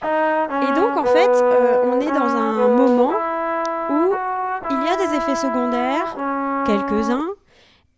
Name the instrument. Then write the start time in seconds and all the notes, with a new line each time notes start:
trombone
0.03 D#4
0.49 C#4
1.03 B3
2.06 C#4
2.55 B3
3.10 E4
4.10 F#4
4.63 E4
6.15 C#4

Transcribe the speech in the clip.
Et donc, en fait, euh, on est dans un moment où il y a des effets secondaires, quelques-uns,